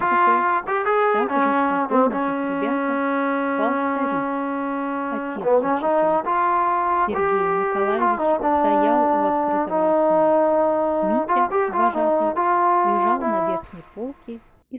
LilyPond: \new Staff \with { instrumentName = "trombone" } { \time 4/4 \tempo 4 = 141 f'4. g'8 gis'4 cis'4~ | cis'8 c'8 cis'2.~ | cis'1~ | cis'8. b8 cis'8 dis'4 f'4~ f'16~ |
f'8. g'2 f'8 dis'8 d'16~ | d'2~ d'8. dis'4~ dis'16~ | dis'2~ dis'8 f'8 g'8 f'8 | dis'4 f'2 e'4 | }